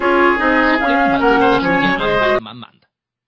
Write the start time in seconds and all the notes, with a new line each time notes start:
0.00 C#4 F4 G#4 C#5
0.37 C4 D#4 D#5
0.79 C#4 F5
1.19 A#3 A#4 F#5
1.40 C5
1.60 F3 C#5 G#5
1.82 F#3
1.97 G#3 G#4 C5 D#5
2.20 F#4